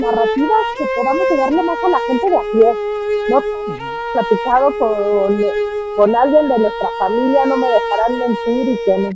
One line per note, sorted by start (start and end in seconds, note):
0.00 0.38 A4
0.38 0.76 A#4
0.76 1.51 C5
1.51 2.27 A#4
2.28 3.78 G#4
3.78 4.54 A#4
4.57 6.07 G#4
6.07 9.10 A#4